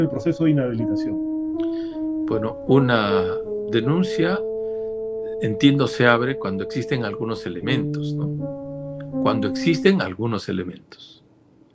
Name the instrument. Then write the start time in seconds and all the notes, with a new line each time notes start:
tuba
0.00 C#4
0.78 D#4
1.54 E4
1.91 D#4
2.30 C#4
2.67 B3
3.07 A3
3.44 G#3
3.81 A3
7.62 D3
8.39 C#4
9.12 C4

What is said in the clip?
el proceso de inhabilitación? Bueno, una denuncia, entiendo, se abre cuando existen algunos elementos, ¿no? Cuando existen algunos elementos.